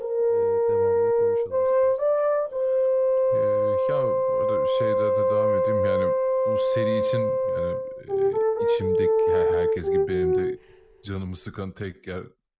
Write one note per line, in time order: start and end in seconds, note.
0.00 1.50 A#4
1.50 1.98 C5
1.98 2.48 D5
2.51 8.06 C5
8.08 8.32 G4
8.32 8.56 A4
8.56 8.79 A#4
8.79 9.80 A4
9.83 10.07 G4
10.07 10.58 F#4